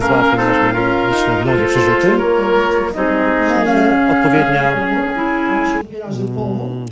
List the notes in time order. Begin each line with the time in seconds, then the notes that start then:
0.00 A#3 C#4 A#4 F5
0.36 C4 D#4 A4
0.73 C#4 F4 A#4
1.10 D#4
1.45 F4 A4 C5
2.17 A#3 A#4 C#5
2.92 C4 D#4 G#4 D#5
3.63 C#4 F5
4.76 G#4
5.09 E4 G#5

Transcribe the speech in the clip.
zła, ponieważ miałem liczne mnogie przerzuty, no ale odpowiednia mm,